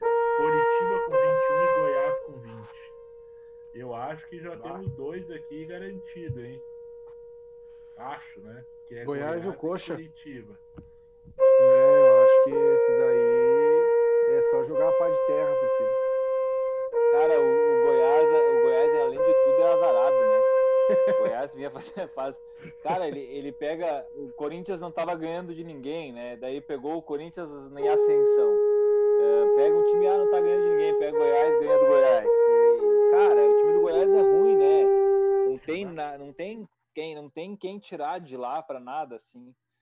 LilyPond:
\new Staff \with { instrumentName = "horn" } { \time 4/4 \tempo 4 = 54 ais'4 c''4 ais'2~ | ais'1~ | ais'2~ ais'16 c''4 ais'8.~ | ais'4~ ais'16 c''2 ais'8.~ |
ais'4~ ais'16 c''2 ais'8.~ | ais'1~ | ais'4 gis'2. | ais'8 c''8 ais'8 gis'4 g'4. | }